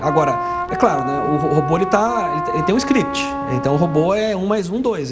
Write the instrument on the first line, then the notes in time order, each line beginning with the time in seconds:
trombone
0.00 F4
0.68 F#4
2.05 F4
2.74 C#4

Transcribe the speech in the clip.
Agora, é claro, né, o robô ele, tá, ele, ele tem um script. Então, o robô é um mais um, dois.